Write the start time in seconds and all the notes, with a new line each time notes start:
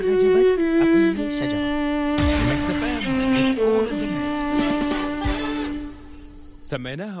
0.00 F#4
0.57 E4
1.15 D4
3.03 C4
3.57 A3
3.90 D4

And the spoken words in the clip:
عجبتك؟ أعطيني شجرة. سميناها